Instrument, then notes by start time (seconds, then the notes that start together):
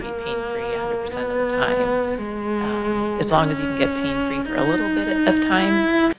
cello
0.00 A#3
1.11 B3
2.18 G#3
3.36 C#4
4.44 D#4
5.56 E4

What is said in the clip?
be pain free 100% of the time. Um, as long as you can get pain free for a little bit of time,